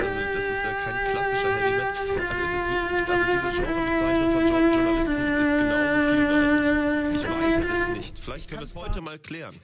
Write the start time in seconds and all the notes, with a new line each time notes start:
0.00 G4
2.18 F4
3.65 E4
5.06 D4
7.26 E4
7.62 F4